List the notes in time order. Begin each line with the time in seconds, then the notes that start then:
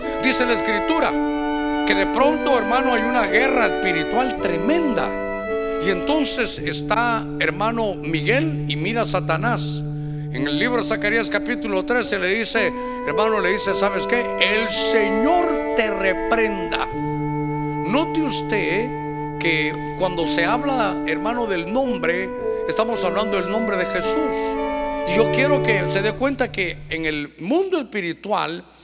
0.00 C#4 E4 A4 E5
1.07 D4 F#5
2.17 B3 B4 G5
3.26 A3 F#4 F#5
4.37 G3 B4 E5
5.44 A3 C#4 A4
6.53 D3 D4 F#5
10.35 D4
11.99 C#4
12.53 B3 B4
13.09 A3
13.65 G3 E5
14.71 A3 C#4 A4
15.25 D4
15.83 E4
16.90 D3 D4 F#5
20.19 D4
21.28 C#4
21.82 B3 B4
22.39 A3
22.92 G3 E5
24.01 A3 C#4 A4
24.56 D5
25.08 D3 F#4